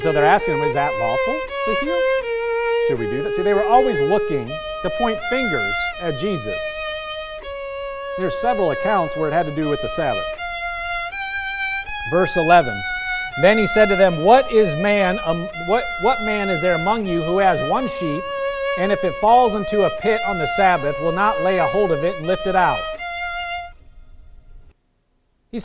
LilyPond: \new Staff \with { instrumentName = "violin" } { \time 4/4 \tempo 4 = 81 gis'8 ais'8 c''4 cis''8 c''8 ais'4 | gis'2 dis''4 f''4 | dis''2 cis''2~ | cis''4 dis''4 f''4 g''4 |
gis''4 fis''4 f''4 dis''4~ | dis''4 f''2 dis''4 | cis''2 dis''4 f''4 | cis''2 dis''4 f''4 | }